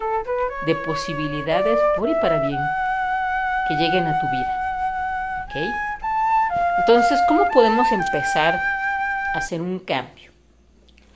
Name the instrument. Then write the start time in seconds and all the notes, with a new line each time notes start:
flute
0.00 A4
0.25 B4
0.49 C#5
1.50 D5
2.01 E5
2.50 F#5
5.47 G#5
6.01 A5
6.49 F5
7.49 A5
7.98 G5